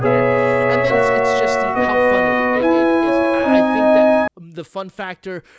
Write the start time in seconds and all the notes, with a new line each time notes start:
0.00 B3 G#4 C#5 E5
0.88 A#3 F#4
1.74 B3 B4 D#5
2.60 E4 G#5
3.04 C#5
3.42 C4 D#4 D#5